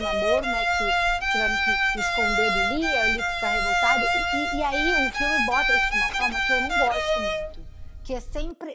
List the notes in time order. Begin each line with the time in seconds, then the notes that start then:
0.00 D#5
0.43 F5
1.20 G5
1.97 F5
2.81 G5
3.18 F5
4.71 G5
5.14 G#5
5.51 G5
5.91 G#5
6.13 G5
6.21 G#5
6.31 G5
6.69 F5
6.91 D#5